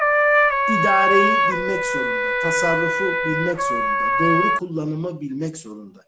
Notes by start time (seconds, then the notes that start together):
0.00 D5
0.50 C#5
1.50 B4
3.57 C#5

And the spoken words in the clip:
idareyi bilmek zorunda, tasarrufu bilmek zorunda, doğru kullanımı bilmek zorunda.